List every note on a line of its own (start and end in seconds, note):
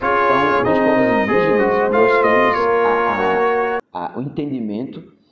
0.01 0.64 C#4
0.01 0.64 F4
0.01 0.95 G#4
0.01 0.64 C#5
0.64 1.28 C4
0.64 1.27 D#4
0.64 1.91 D#5
0.95 1.27 A#4
1.27 1.92 G#3
1.27 1.59 G#4
1.27 2.55 C5
1.59 1.90 F#4
1.91 2.56 A3
1.91 3.18 F4
1.91 2.23 F5
2.23 2.53 D#5
2.53 3.80 A#3
2.53 3.80 A#4
2.53 3.80 C#5
3.18 3.80 F#4